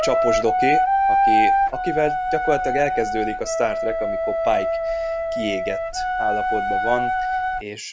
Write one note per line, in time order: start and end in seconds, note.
0.00 0.42 E5
0.44 0.85 F#5
0.85 1.70 G5
1.71 3.40 F#5
3.40 5.92 E5
5.92 7.61 F#5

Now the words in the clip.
csapos doki, aki, akivel gyakorlatilag elkezdődik a Star Trek, amikor Pike kiégett állapotban van, és